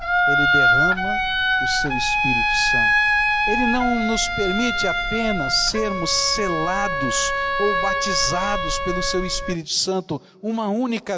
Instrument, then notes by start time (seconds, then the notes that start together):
oboe
0.00 F5
0.96 F#5
1.89 G#5
3.79 F5
5.74 C#5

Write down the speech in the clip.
Ele derrama o seu Espírito Santo. Ele não nos permite apenas sermos selados ou batizados pelo seu Espírito Santo uma única